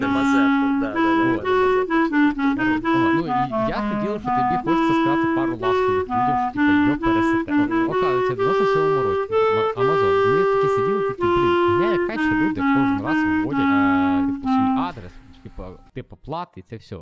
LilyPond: \new Staff \with { instrumentName = "clarinet" } { \time 4/4 \tempo 4 = 129 cis'2 e'4 fis'4 | e'8 d'8 cis'8 dis'8 e'4 b8 a8 | gis4 b4 e'2 | fis'4 b4 d'4 e'4 |
d'8 e'8 fis'4 g'2 | a'4 g'2. | f'2 dis'4 cis'4 | dis'4 cis'2 c'4 | }